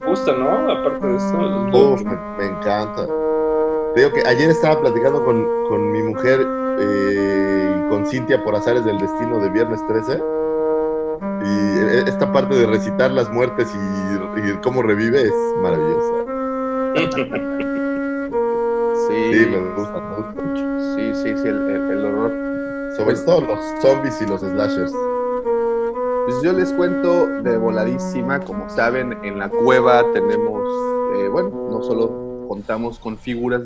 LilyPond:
\new Staff \with { instrumentName = "bassoon" } { \time 4/4 \tempo 4 = 59 c'4 g4 gis4 dis4 | ais2 c'4 d'4 | dis'2 dis4 g4~ | g4 gis2 ais4 |
c'4 cis'4 ais4 gis4 | cis'2. dis'4 | cis'8 b8 ais8 b8 cis'4 fis4 | gis4 ais4 b4 b,4 | }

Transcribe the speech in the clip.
gusta, ¿no? Aparte de esto. es lo Uf, que- me, me encanta. Te digo que ayer estaba platicando con, con mi mujer eh, y con Cintia por azares del destino de Viernes 13. Y eh, esta parte de recitar las muertes y, y cómo revive es maravillosa. Sí, Sí, me gusta, me gusta mucho. sí, sí, sí, el, el- el horror. Sobre Pues- todo los zombies y los slashers. Pues yo les cuento de voladísima, como saben, en la cueva tenemos, eh, bueno, no solo contamos con figuras